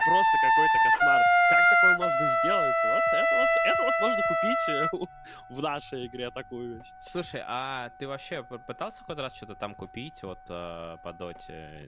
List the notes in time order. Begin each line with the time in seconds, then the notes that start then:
0.00 A5
0.99 F5
2.00 E5
4.93 F#5